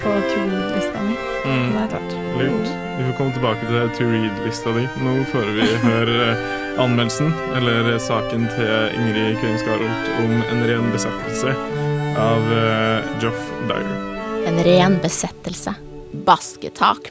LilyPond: <<
  \new Staff \with { instrumentName = "violin" } { \time 4/4 \tempo 4 = 127 c''4 d''4 e''2 | f''1~ | f''4.~ f''16 g''2 gis''16~ | gis''8. g''4. f''8 e''4~ e''16~ |
e''8. d''4 g''2 a''16~ | a''8. g''4 fis''4 e''4~ e''16~ | e''8. fis''2.~ fis''16~ | fis''4 e''4. d''4. | }
  \new Staff \with { instrumentName = "violin" } { \time 4/4 g'4. f'8 c''4. ais'8 | a'2. ais'4~ | ais'2.~ ais'8. c''16~ | c''8. g'2.~ g'16~ |
g'2~ g'8. a'8 ais'8 c''16~ | c''8. ais'8 a'4. b'4 a'16~ | a'1 | b'2 a'2 | }
  \new Staff \with { instrumentName = "cello" } { \time 4/4 e'4 d'4 g'4 c'4~ | c'2. d'4~ | d'4.~ d'16 dis'2~ dis'16~ | dis'8. d'2 c'4~ c'16~ |
c'4.~ c'16 d'4 dis'4~ dis'16~ | dis'8. e'4 d'2 cis'16~ | cis'8. d'2.~ d'16~ | d'2 cis'4 fis'4 | }
  \new Staff \with { instrumentName = "double bass" } { \time 4/4 c'4 b4 c'8 ais8 a8 g8 | f2. ais4~ | ais4.~ ais16 dis'4 d'4 c'16~ | c'8. b2 c'4~ c'16~ |
c'4.~ c'16 b4 c'4~ c'16~ | c'8. cis'4 d'4 g4 a16~ | a8. d2~ d16 d'8 cis'8 | b8 a8 g4 a4 d4 | }
>>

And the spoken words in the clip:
på to read-lista mi. Mm. nå etter hvert. Lurt. Vi får komme tilbake til to read-lista di. Nå får vi høre eh, anmeldelsen, eller eh, saken til Ingrid Kveim Skarolt om en ren besettelse av uh, Joff Dyer. En ren besettelse. Basketak